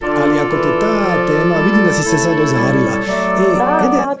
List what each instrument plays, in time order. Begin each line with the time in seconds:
0.01 bassoon D3, clarinet F4, oboe A4, flute D5
0.49 bassoon E3
1.01 bassoon F3
1.52 bassoon G3
2.02 bassoon A3, clarinet E4, flute C#5
2.55 bassoon G3
3.05 bassoon F#3, clarinet A3, flute D5
3.56 clarinet B3